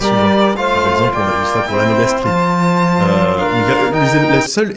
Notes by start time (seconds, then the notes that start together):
0.00 G3 G4 A#4 D5
0.55 A3 F4 C5 F5
1.12 A#3 D5 G5
1.66 C4 E4 C5
2.22 F3 F4 A5
3.37 D4 A#4 F5
3.91 D#4 G5